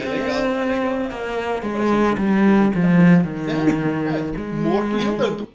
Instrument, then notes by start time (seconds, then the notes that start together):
cello
0.04 C4
1.10 A#3
1.62 G#3
2.17 G3
2.75 F3
3.24 D#3
4.36 G#3